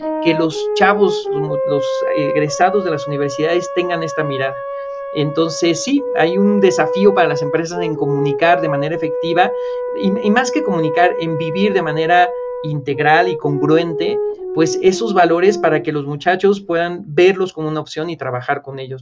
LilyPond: \new Staff \with { instrumentName = "horn" } { \time 4/4 \tempo 4 = 121 dis'4 gis'4. g'8 c''4~ | c''4 cis''2.~ | cis''1 | b'2.~ b'8 a'8 |
gis'4 cis''4 b'2~ | b'1~ | b'2 ais'4 fis'4 | gis'4 fis'4 f'2 | }